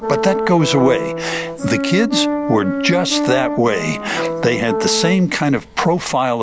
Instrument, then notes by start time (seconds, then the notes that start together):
bassoon
0.00 A3
0.55 E3
1.57 C#4
2.08 D4
2.60 C#4
3.08 D4
3.63 G#3
4.11 E3
4.65 A3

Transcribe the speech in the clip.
but that goes away. The kids were just that way. They had the same kind of profile